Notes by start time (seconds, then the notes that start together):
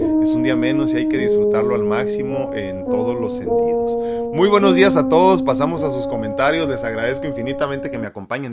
0.00 D#4
1.15 G#3
2.28 C#4
2.85 B3
3.46 A#3
4.60 C4
5.75 C#4